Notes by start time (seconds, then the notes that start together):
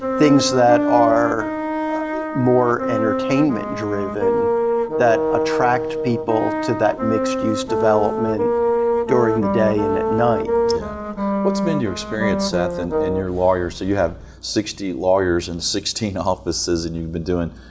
0.00 C4
0.66 D4
1.36 D#4
2.77 C4
3.47 G#3
4.19 A#3
4.88 D#3
6.26 D#4
6.96 C4
7.66 A3
8.36 A#3
9.05 A3
9.40 G3
9.75 A3
10.45 A#3
10.79 G#3
11.15 G3
11.83 G#3
12.18 G3
12.50 F3
12.89 D#3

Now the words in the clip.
things that are uh, more entertainment driven that attract people to that mixed use development during the day and at night. Yeah. What's been your experience, Seth, and, and your lawyers? So you have 60 lawyers and 16 offices, and you've been doing